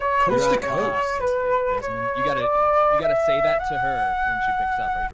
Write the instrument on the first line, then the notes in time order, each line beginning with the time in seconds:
flute
0.00 C#5
0.29 B4
0.61 C#5
1.20 B4
1.81 C#5
2.40 D5
3.01 E5
3.59 F#5